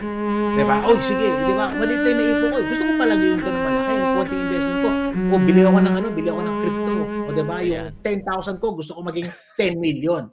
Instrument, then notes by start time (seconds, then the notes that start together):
cello
0.00 G#3
0.83 C4
1.72 D4
2.53 D#4
3.41 C4
4.27 C#4
5.14 F#3
5.97 G#3